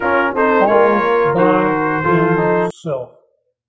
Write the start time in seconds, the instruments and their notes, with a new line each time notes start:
0.00 tuba C#4, trombone C#4, horn F4, trumpet A#4
0.33 tuba C4, trombone D#4, horn A4, trumpet C5
0.66 tuba A#3, trombone F4, horn A#4, trumpet C#5
1.34 tuba D#3, trombone F#4, trumpet C5
2.04 tuba F3, trombone F4, horn A4
2.37 trombone D#4